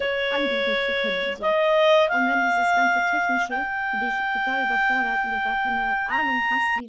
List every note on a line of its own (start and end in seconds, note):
0.00 1.37 C#5
1.41 2.08 D#5
2.08 3.48 F5
3.49 6.10 G5
6.10 6.80 A#5